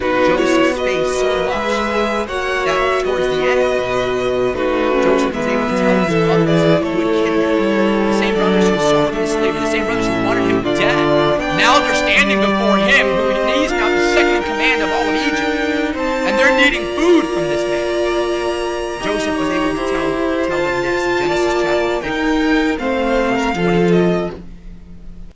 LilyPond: <<
  \new Staff \with { instrumentName = "violin" } { \time 4/4 \tempo 4 = 79 b'8 cis''8 dis''4 e''4 fis''8 e''8 | dis''2 b'4 e''4~ | e''8 d''8 cis''2 d''4 | e''2 d''4 g''4 |
d''4 dis''4 f''4 g''4~ | g''4 a''4 ais''2~ | ais''2. a''4~ | a''4 g''4 f''4. dis''8 | }
  \new Staff \with { instrumentName = "violin" } { \time 4/4 fis'4 b'2 cis''4 | b'2 fis'4 b'4 | a'8 gis'8 a'2.~ | a'4. g'8 f'4 d''4~ |
d''4 c''4 ais'2~ | ais'4 c''4 d''2~ | d''4 dis''8 cis''8 c''2 | d''4 ais'4 c''8. ais'16 a'4 | }
  \new Staff \with { instrumentName = "viola" } { \time 4/4 dis'8 e'8 fis'4 gis'4 fis'4~ | fis'2 dis'8 cis'8 b4 | e'2. d'4~ | d'4 cis'4 d'2 |
g'2 f'4 dis'4~ | dis'2 f'2~ | f'4 g'2 f'4~ | f'4 dis'4 c'4 f'4 | }
  \new Staff \with { instrumentName = "cello" } { \time 4/4 b4. ais8 gis4 ais4 | b4 b,4 a4 gis8 fis8 | e4 a4 g4 fis8 d8 | a4 a,4 d4 b4 |
g4 c'4 d'4 dis'4 | d'4 c'4 ais2~ | ais4 dis'4 e'4 f'4 | ais4 dis'4 a4 f4 | }
>>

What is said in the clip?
Joseph's faith so much that towards the end, Joseph was able to tell his brothers who had kidnapped him, the same brothers who sold him into slavery, the same brothers who wanted him dead. Now they're standing before him, who he's now the second in command of all of Egypt. And they're needing food from this man. Joseph was able to tell, tell them this in Genesis chapter 50, verses 20 to 21.